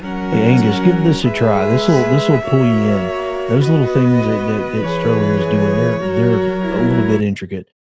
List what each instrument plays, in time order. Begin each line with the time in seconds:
0.00 cello F#3, viola C#4, violin A#4 F#5
1.22 cello G#3, viola G#4, violin B4 E5
2.41 cello A#3, viola F#4, violin C#5
3.60 cello B3, violin B4 D#5
4.80 cello E3, viola G#4, violin C#5
6.00 cello F#3, viola F#4, violin A#4
6.62 viola E4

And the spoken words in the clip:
Hey Angus, give this a try. This will this will pull you in. Those little things that, that that Sterling was doing, they're they're a little bit intricate.